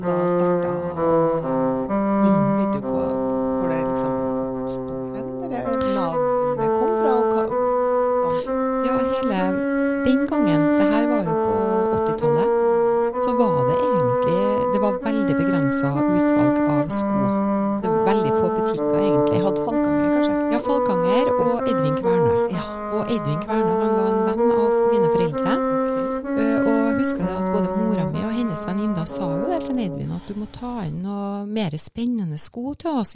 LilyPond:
\new Staff \with { instrumentName = "bassoon" } { \time 4/4 \tempo 4 = 64 f4 e8 c8 g4 c4~ | c2 c'8 b8 a4 | b4 c'4 cis'4 d'4 | a4 ais4 b2 |
cis'4 d'4 g4 a4 | d4 d'4 b4 c'8 ais8 | gis4 a4 ais4 c'4 | cis'4 fis4 gis4 cis4 | }